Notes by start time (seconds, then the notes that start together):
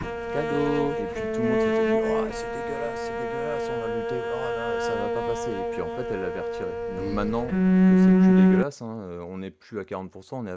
0.02 A#3
1.15 A3
2.29 A#3
7.51 F#3